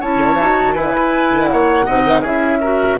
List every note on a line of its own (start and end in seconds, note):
0.00 0.39 C#4
0.00 0.38 E4
0.00 0.74 C#5
0.00 0.74 A5
0.39 0.75 D#4
0.39 0.77 F#4
0.74 1.49 E4
0.74 1.86 E4
0.74 1.49 B4
0.74 1.47 G#5
1.47 1.87 A#3
1.47 1.85 C#5
1.47 2.21 F#5
1.85 2.23 C4
1.85 2.23 D#4
1.85 2.21 D#5
2.21 2.97 C#4
2.21 2.61 E4
2.21 2.58 G#4
2.21 2.97 E5
2.60 2.97 F#4
2.60 2.97 A#4